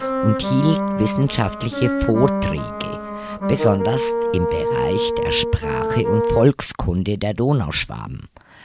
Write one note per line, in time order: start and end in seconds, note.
0.00 0.41 C4
0.41 1.26 G3
1.26 1.68 G#3
1.71 2.13 C#4
2.13 2.55 G3
2.55 3.39 G#3
3.40 3.57 G3
3.57 3.77 D#3
3.77 5.57 A#3
5.60 6.02 A3
6.02 6.45 A#3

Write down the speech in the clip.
und hielt wissenschaftliche Vorträge, besonders im Bereich der Sprache und Volkskunde der Donauschwaben